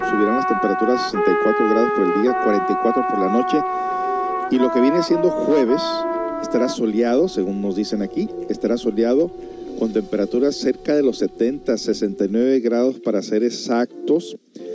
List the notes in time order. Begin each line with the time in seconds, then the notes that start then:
0.00 F#4
1.14 G#4
2.26 F#4
4.53 E4
5.09 D#4
5.66 E4
6.77 F#4